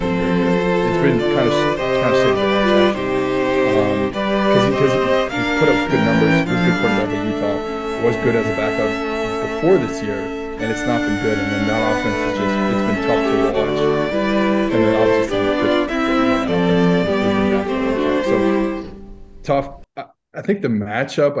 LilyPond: <<
  \new Staff \with { instrumentName = "violin" } { \time 4/4 \tempo 4 = 102 c''2 d''4 dis''4 | d''4 c''2 d''4 | dis''4 f''4 g''4 f''4 | e''1~ |
e''2 fis''2~ | fis''4 e''2 d''4~ | d''4 c''4 d''4 e''4 | d''2 c''2 | }
  \new Staff \with { instrumentName = "violin" } { \time 4/4 a'2~ a'8 b'8 c''4 | b'4 g'2 b'4 | c''4 ais'2 a'4~ | a'1~ |
a'1 | b'2 a'8 g'8 fis'4 | b'4 a'4 g'8 f'8 e'4 | a'4 g'4. fis'8 g'4 | }
  \new Staff \with { instrumentName = "viola" } { \time 4/4 c'4 f'2 g'4~ | g'8 f'8 dis'2 g'4~ | g'4 d'4 cis'4 d'4~ | d'4 cis'2.~ |
cis'2 d'2~ | d'2 cis'4 a4 | e'2 d'4 c'4~ | c'4 b4 c'8 d'8 e'4 | }
  \new Staff \with { instrumentName = "cello" } { \time 4/4 f4. e8 d4 c4 | g4 c2 g4 | c'4 ais4 e4 f8 g8 | a1~ |
a2 d'4 cis'4 | b8 a8 g4 a4 d4 | g4 a4 b4 c'4 | f4 g4 a4 g4 | }
>>